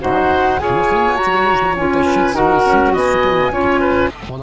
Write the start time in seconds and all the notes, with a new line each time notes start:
0.00 D#4 F#4 C5 F#5
0.58 F4 G#4 C#5 G#5
1.15 F#4 A#5
1.75 C#4 F4 G#5
2.05 B4
2.33 D#4 F#4 A#4 F#5
2.65 C#4
2.93 B3 D#5 G#5
3.51 C#4 F4 C#5
3.80 B4